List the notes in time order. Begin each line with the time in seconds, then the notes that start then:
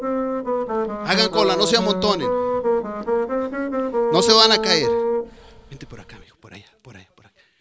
0.00 C4
0.44 B3
0.67 A3
0.86 G#3
1.11 F#3
1.30 E3
1.76 F#3
2.19 B3
2.62 A#3
2.82 G#3
3.05 A#3
3.27 C4
3.51 C#4
3.70 C4
3.91 A#3
4.38 A3
4.80 A#3